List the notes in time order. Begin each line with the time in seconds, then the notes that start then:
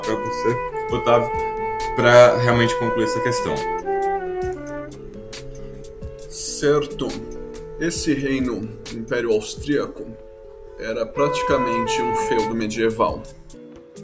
0.00 B4
0.71 A4
2.10 B4
3.47 A4
3.84 G4
4.18 F#4
4.55 D4
4.87 A4
11.15 B4
11.85 A4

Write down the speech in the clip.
para você, Otávio, para realmente concluir essa questão. Certo. Esse reino Império Austríaco era praticamente um feudo medieval